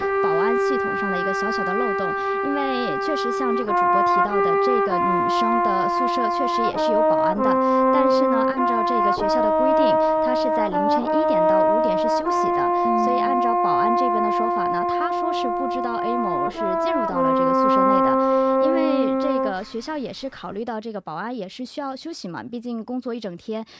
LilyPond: \new Staff \with { instrumentName = "trombone" } { \time 4/4 \tempo 4 = 98 g'1~ | g'2 f'4 g'4 | f'2. dis'4 | c'2 f'4 dis'4~ |
dis'4. d'8 dis'2 | f'1~ | f'2. e'4 | c'1 | }